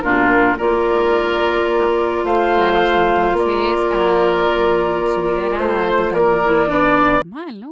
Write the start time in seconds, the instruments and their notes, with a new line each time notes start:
0.00 bassoon A#2, clarinet D4, oboe F4, flute A#4
0.57 bassoon A#3, clarinet F4, oboe A#4, flute D5
2.23 bassoon A3, oboe C5, flute F5
3.32 bassoon A#3, oboe A#4, flute D5
5.58 bassoon A3, flute C5, oboe C5
6.13 bassoon A#3, oboe A#4, flute D5
6.44 clarinet E4
6.66 bassoon B3, clarinet D4, oboe D5